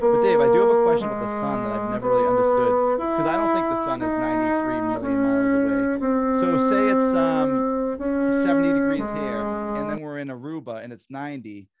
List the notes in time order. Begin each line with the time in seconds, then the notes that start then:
0.00 A#3
1.00 G#3
2.00 B3
2.98 E4
3.99 D#4
5.01 C#4
5.99 C4
7.98 C#4
8.97 G#3